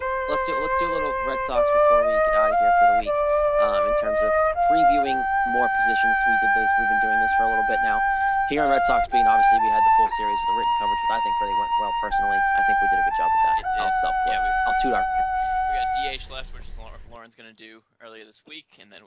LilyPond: \new Staff \with { instrumentName = "flute" } { \time 4/4 \tempo 4 = 119 c''2. d''4 | dis''4 f''4 d''2 | dis''4 f''4 g''2~ | g''1~ |
g''4 f''4 g''4 a''4 | ais''1 | g''2 a''4 fis''4~ | fis''1 | }